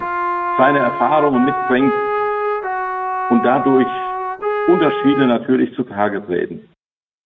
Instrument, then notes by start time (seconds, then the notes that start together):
trombone
0.00 F4
1.33 F#4
1.78 G#4
2.62 F#4
4.41 G#4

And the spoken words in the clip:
seine Erfahrungen mitbringt und dadurch Unterschiede natürlich zutage treten